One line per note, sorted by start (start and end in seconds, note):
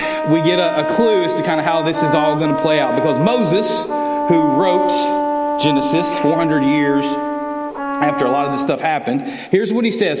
0.00 1.92 D#4
1.93 2.41 D4
2.42 3.87 D#4
3.87 7.74 D4
7.76 8.68 C#4